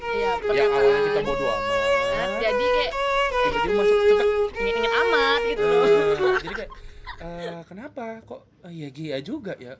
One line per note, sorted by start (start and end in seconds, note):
0.00 0.41 A#4
0.42 1.24 G#4
1.24 2.46 C#5
2.46 2.87 B4
2.91 3.31 C#5
3.31 3.52 B4
3.52 3.67 A#4
3.67 4.49 G#4
4.54 5.55 A#4
5.55 6.17 G#4
6.18 6.39 F#4